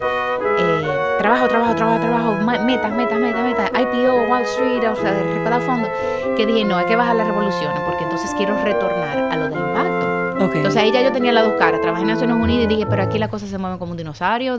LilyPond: <<
  \new Staff \with { instrumentName = "trumpet" } { \time 4/4 \tempo 4 = 145 dis''4 e''4 fis''4 dis''4 | gis''2 fis''4 e''4~ | e''4 dis''2. | e''1 |
f''4 a''2.~ | a''4 g''2 f''4~ | f''4 e''4 d''4 e''4 | c''4 b'2 a'4 | }
  \new Staff \with { instrumentName = "horn" } { \time 4/4 b'2 cis''4 b'4~ | b'2~ b'8 a'8 gis'4 | ais'4 b'2.~ | b'2 c''2~ |
c''1 | d''2 c''8 ais'8 a'4~ | a'4 g'4. f'8 e'4~ | e'2~ e'8 d'8 cis'4 | }
  \new Staff \with { instrumentName = "trombone" } { \time 4/4 fis'4 gis'4 fis'2 | e'2 dis'4 e'8 gis'8 | fis'8 e'8 fis'4 gis'4 a'8 fis'8 | gis'2 a'4 g'4 |
f'1~ | f'2 e'4 c'4~ | c'2 d'4 b4~ | b8 a4. gis4 e4 | }
  \new Staff \with { instrumentName = "tuba" } { \time 4/4 b4 gis4 ais4 b4 | e2 b4 cis'4~ | cis'4 b4 gis4 b4 | e2 a8 b8 c'4 |
f2. f'8 e'8 | d'8 c'8 ais4 c'4 f4~ | f4 c'4 g4 gis4 | a4 e4 e,4 a,4 | }
>>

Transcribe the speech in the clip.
eh, trabajo, trabajo, trabajo, trabajo, metas, metas, metas, metas, IPO, Wall Street, o sea, recaudar fondos, que dije, no, hay que bajar las revoluciones porque entonces quiero retornar a lo del impacto. Entonces ahí ya yo tenía las dos caras. Trabajé en Naciones Unidas y dije, pero aquí las cosas se mueven como un dinosaurio,